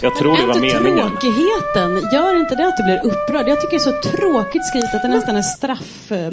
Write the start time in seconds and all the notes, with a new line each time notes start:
0.01 B4
0.52 D5
1.01 C#5
1.51 D5
2.01 E5
2.52 F#5
3.06 D5
4.03 C#5
4.55 F#5